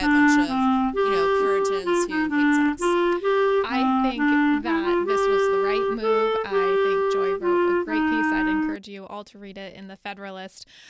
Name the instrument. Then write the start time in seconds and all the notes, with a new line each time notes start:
clarinet
0.01 D4
0.47 C4
0.93 G4
1.83 F4
2.08 D#4
2.28 D4
2.78 F4
3.21 G4
3.67 C4
4.15 D4
4.62 E4
4.83 F4
5.05 G4
6.00 A4
6.50 G4
7.40 F4
7.85 D#4